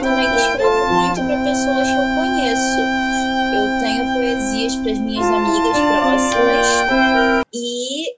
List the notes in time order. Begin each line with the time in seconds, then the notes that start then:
0.00 C4 E4 C5 G5
0.32 A#3
0.58 A3 F4 A5
0.89 F3
1.16 C4 E4 G5
5.15 F4 A5
5.43 E4
5.72 D4 D5
6.02 C4
6.30 A#3 G5
6.88 C4 E4 C5
7.14 A#4